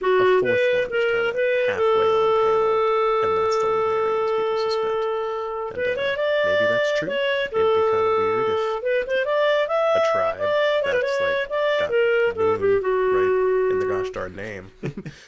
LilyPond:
\new Staff \with { instrumentName = "clarinet" } { \time 4/4 \tempo 4 = 136 fis'4 b'4 ais'4 b'4 | a'1~ | a'1~ | a'4 b'8 cis''8 d''2 |
cis''4 a'2. | b'8 c''8 d''4 e''4. d''8~ | d''8 cis''16 b'16 cis''4 d''4 ais'4 | a'8 g'8 fis'2. | }